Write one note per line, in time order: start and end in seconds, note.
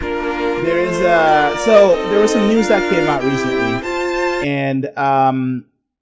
0.00 0.62 A#3
0.00 0.62 D4
0.00 1.25 F4
0.00 0.64 A#4
0.62 1.26 A3
0.62 1.90 F4
0.62 1.26 C5
1.26 1.91 A#3
1.26 1.90 A#4
1.26 1.90 D5
1.90 2.55 C4
1.90 2.56 D#4
1.90 2.54 A4
1.90 2.55 D#5
2.54 3.18 D4
2.54 3.20 F4
2.54 3.17 A#4
2.54 3.19 F5
3.18 3.82 C4
3.18 3.82 E4
3.18 3.82 G4
3.18 3.82 G5
3.82 4.45 F4
3.82 4.45 C5
3.82 4.45 A5